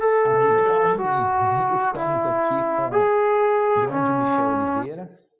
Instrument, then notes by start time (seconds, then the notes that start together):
trombone
0.00 A4
0.98 F#4
1.95 E4
2.91 G#4
3.90 C#4